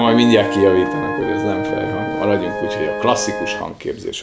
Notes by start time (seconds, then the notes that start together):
0.00 D4 F4 A#4 G#5
1.21 D#4 G5
2.42 G#3 C5 G#5